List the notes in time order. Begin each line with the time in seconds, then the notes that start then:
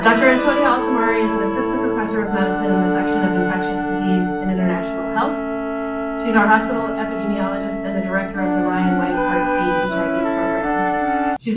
0.00 G#3 E4 B4 E5
0.36 D5
0.75 A3 A4 C#5
1.50 A2
2.24 D3 D4 F#5
4.55 A3 C#4 E5
8.34 D4 F#5
8.73 C#4
9.10 B3 B4 G5
9.88 C#4 E4 E5
10.23 A4
10.61 D4 F#5
10.99 C#4